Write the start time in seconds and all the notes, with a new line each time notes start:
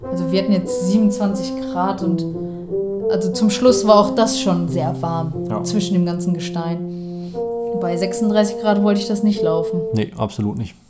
0.02 C4
0.65 B3
1.31 C4
2.00 E3
2.34 F3
2.69 G3
3.00 A3
3.32 B3
3.67 G3
4.00 C4
4.66 C3
5.33 F3
7.33 A#3
9.35 A3